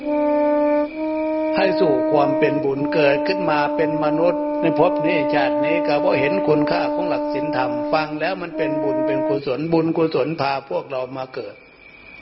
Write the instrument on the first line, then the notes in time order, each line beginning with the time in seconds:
horn
0.00 D4
0.88 D#4
2.69 D4
8.50 D#4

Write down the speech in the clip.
ให้สู่ความเป็นบุญเกิดขึ้นมาเป็นมนุษย์ ในภพนี้ชาตินี้ก็เพราะเห็นคุณค่าของหลักศีลธรรม ฟังแล้วมันเป็นบุญเป็นกุศลบุญกุศลพาพวกเรามาเกิด